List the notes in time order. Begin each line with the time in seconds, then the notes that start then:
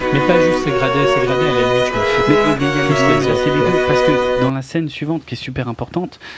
0.00 B3 D#4 F#4 B4
0.63 A#3 F#4 C#5
1.25 B3 B4 D#5
1.92 A#3 G#4 E5
2.25 G#3
2.57 A#3 F#4 C#5 F#5
2.90 E5
3.20 B3 B4 D#5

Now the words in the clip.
Mais pas juste c'est gradé, c'est gradé à la limite, je m'en fous. Mais mais il y a Plus ouais, les mais là autres, c'est les deux parce que dans la scène suivante qui est super importante